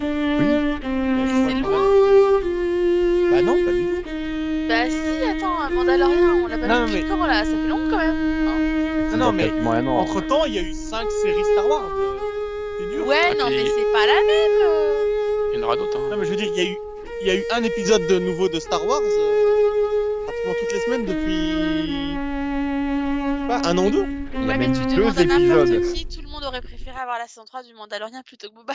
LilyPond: \new Staff \with { instrumentName = "viola" } { \time 4/4 \tempo 4 = 74 d'4 c'4 g'4 f'4~ | f'4 dis'2 f'4 | dis'1~ | dis'4. gis'4 g'8 gis'4~ |
gis'1~ | gis'4 ais'2 gis'4~ | gis'4 ais'4 dis'4 cis'4~ | cis'2 c'4 f'4 | }